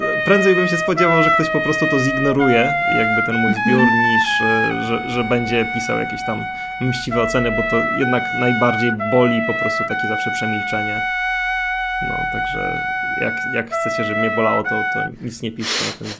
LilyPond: \new Staff \with { instrumentName = "trumpet" } { \time 4/4 \tempo 4 = 127 dis''2 e''4 dis''4~ | dis''4 f''2 fis''8 gis''8 | a''4 gis''4 fis''2~ | fis''2. e''4~ |
e''4 fis''2 e''4~ | e''4 fis''2.~ | fis''1~ | fis''4 e''2 fis''4 | }